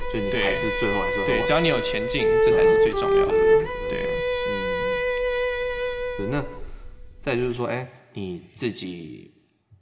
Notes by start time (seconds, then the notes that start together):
0.00 B4
2.19 A4
2.92 G4
3.28 A4
3.65 B4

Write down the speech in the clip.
就你还是最后还是对，只要你有前进，这才是最重要的。对对对对，嗯，对。那再就是说，哎，你自己